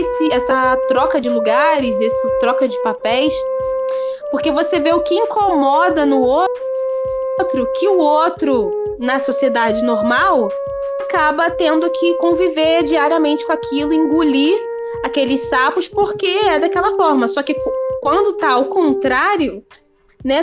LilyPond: \new Staff \with { instrumentName = "horn" } { \time 4/4 \tempo 4 = 100 b'4 c''4 d''4 c''4~ | c''8 b'8 c''2 d''4~ | d''4 cis''4 a'8 b'8 c''4~ | c''2 gis'4 cis''4 |
dis''4 cis''2 c''4~ | c''4 ais'2.~ | ais'2~ ais'8 gis'8 g'4~ | g'4 c''4 ais'8 gis'8 g'4 | }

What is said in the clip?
esse, essa troca de lugares, essa troca de papéis, porque você vê o que incomoda no outro, que o outro, na sociedade normal, acaba tendo que conviver diariamente com aquilo, engolir aqueles sapos, porque é daquela forma. Só que quando tá ao contrário, né,